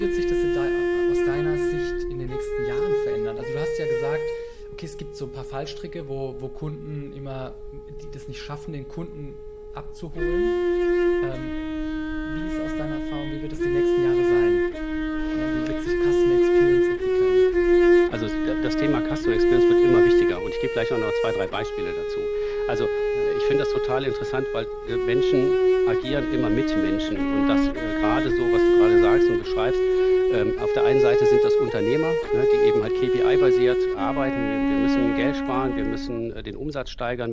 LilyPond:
\new Staff \with { instrumentName = "viola" } { \time 4/4 \tempo 4 = 53 f'2 gis'4 ais'4 | gis'1~ | gis'4 f'4 dis'2 | f'4 dis'4 f'4 fis'8 f'8 |
dis'4 f'4 ais'4 gis'4~ | gis'2 fis'4 dis'4 | cis'8 dis'8 f'4 fis'4 gis'4 | ais'8 gis'8 fis'4 cis'2 | }